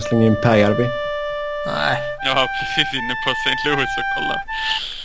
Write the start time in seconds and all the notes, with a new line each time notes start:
0.00 D5
2.18 G5
2.95 A5
3.69 G5
4.46 A5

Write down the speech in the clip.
slänga in Pääjärvi. nej, Jag var precis inne på St. Louis och kolla.